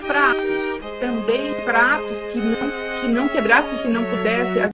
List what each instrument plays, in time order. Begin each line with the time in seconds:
0.00 cello D#4, viola G4, violin D#5 G5
0.42 violin A#4
0.80 cello G#3, viola G#4, violin C5 D#5
2.35 cello C4, violin D#5 F#5
3.13 cello C#4, violin C#5 E5
3.49 violin D#5
3.91 cello F#3, viola A4, violin E5
4.32 viola F#4